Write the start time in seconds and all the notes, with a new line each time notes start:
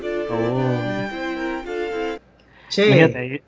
0.00 D4 F4 A4 D5
0.28 C4 E4
0.53 B3 D4 D5 G5
0.83 G3
1.10 C4 E4 C5
1.36 A#4
1.63 D4 F4 A4 F5
1.91 C4 E4